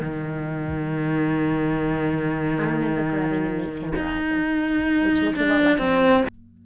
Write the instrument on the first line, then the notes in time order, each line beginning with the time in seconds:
cello
0.00 D#3
3.95 D#4
5.35 D4
5.78 C4